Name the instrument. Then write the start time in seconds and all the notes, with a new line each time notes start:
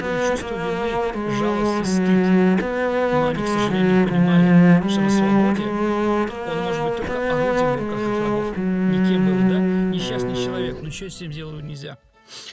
cello
0.00 B3
0.40 A#3
1.14 G#3
1.84 F#3
2.60 B3
3.36 G#3
3.70 F#3
4.09 F3
4.81 G3
5.57 G#3
6.28 A#3
7.07 B3
7.78 G#3
8.56 F#3
9.99 B2